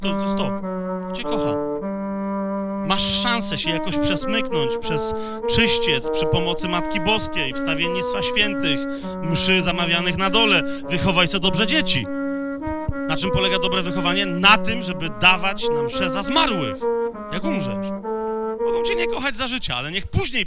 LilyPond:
\new Staff \with { instrumentName = "bassoon" } { \time 4/4 \tempo 4 = 100 g4 fis4 d4 g4~ | g2 dis'8 d'8 c'8 ais8 | a4 ais4 dis4 dis'4~ | dis'8 cis'8 b4 cis'4 fis4~ |
fis4 cis'4 cis4 fis4 | cis'4 dis'8 cis'8 b4 cis'4 | fis4 gis4 ais8 c'8 cis'8 c'8 | ais8 gis8 g4 a4 ais4 | }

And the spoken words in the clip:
to. to, jest to. Bóg cię kocha. Masz szansę się jakoś przesmyknąć przez czyściec przy pomocy Matki Boskiej, wstawiennictwa świętych, mszy zamawianych na dole. Wychowaj sobie dobrze dzieci. Na czym polega dobre wychowanie? Na tym, żeby dawać na mszę za zmarłych, jak umrzesz. Mogą cię nie kochać za życia, ale niech później